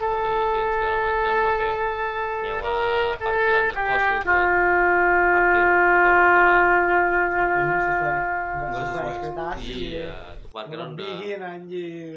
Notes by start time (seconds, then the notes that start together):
0.00 A4
2.63 A#4
3.20 A4
3.74 G4
4.24 F4